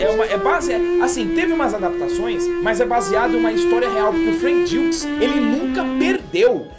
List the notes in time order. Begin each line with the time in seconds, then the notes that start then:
0.00 A4
0.29 G4
0.61 F4
1.15 E4
1.79 F4
2.95 G4
3.25 E4
3.52 F4
3.82 G4
4.11 E4
4.39 F4
4.69 E4
5.01 D4
5.57 C4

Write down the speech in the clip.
É, uma, é base. Assim, teve umas adaptações, mas é baseado uma história real, porque o Frank Dukes, ele nunca perdeu.